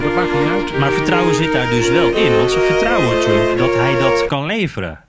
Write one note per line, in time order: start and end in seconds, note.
0.00 0.70 A#3
0.00 0.71 D4
0.00 0.71 F4
0.00 2.12 A#4
0.70 1.41 D#3
0.70 1.79 D#4
0.70 1.08 G4
1.09 1.44 G#4
1.42 1.77 D#4
1.42 2.13 A#4
1.79 2.12 C#4
1.79 2.14 F4
2.12 2.48 C4
2.12 2.84 F#4
2.12 2.49 A4
2.12 3.54 D#5
2.49 2.84 A#3
2.49 2.85 A#4
2.84 3.58 A3
2.84 4.27 F4
2.84 3.57 C5
3.56 4.29 A#3
3.56 4.29 A#4
3.56 4.28 C#5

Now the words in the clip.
Dat maakt niet uit. Maar vertrouwen zit daar dus wel in. Want ze vertrouwen Trump dat hij dat kan leveren.